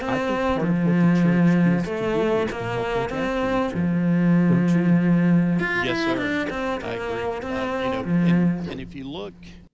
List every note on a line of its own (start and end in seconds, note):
0.00 0.60 C4
0.60 1.84 F3
1.85 2.47 A3
2.51 3.09 A#3
3.09 3.71 C4
3.73 5.59 F3
5.59 5.86 F4
5.86 6.17 E4
6.17 6.48 D4
6.49 6.80 C4
6.81 7.42 A#3
7.42 8.04 C4
8.04 8.66 F3